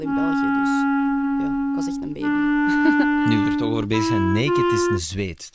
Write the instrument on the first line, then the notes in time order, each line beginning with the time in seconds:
clarinet
0.00 C#4
2.19 D4
3.90 E4
4.43 F4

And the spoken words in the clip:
in België. Dus ja, ik was echt een baby. Nu we er toch over bezig zijn, Naked is een zweet.